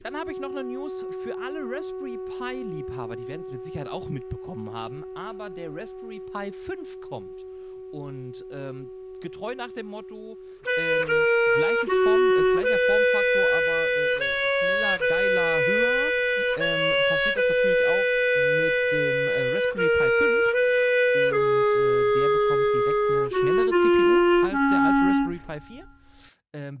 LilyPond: \new Staff \with { instrumentName = "clarinet" } { \time 4/4 \tempo 4 = 76 fis'1~ | fis'1~ | fis'1~ | fis'4. b'8 ais'4 fis'4 |
b'2 cis''4 b'4~ | b'4 cis''4 b'2~ | b'4 ais'4 b'4 gis'4~ | gis'4. fis'8 f'4 cis'4 | }